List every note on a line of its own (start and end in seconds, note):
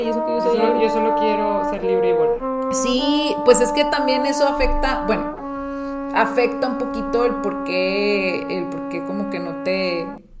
0.00 0.57 D#4
0.57 1.77 D4
1.78 2.38 A#3
2.38 2.97 C4
2.97 5.37 D4
5.38 10.18 C#4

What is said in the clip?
y eso que yo Yo soy solo, aire. yo solo quiero ser libre y volar. Sí, pues es que también eso afecta, bueno, afecta un poquito el por qué, el por qué como que no te